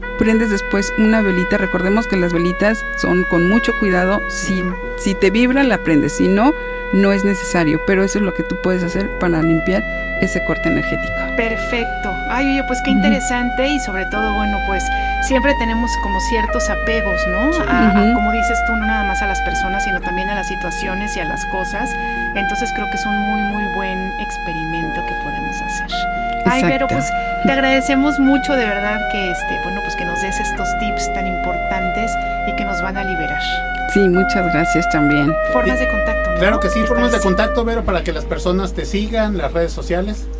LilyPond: \new Staff \with { instrumentName = "trumpet" } { \time 4/4 \tempo 4 = 51 b'2 cis''2 | b'1 | e''2 fis''2 | g''4 ais''4 dis''4 f''4 |
g''4 gis''2 g''4 | gis''2 f''2 | fis''4 gis''4 f''2 | fis''4 f''4 dis''4 d''4 | }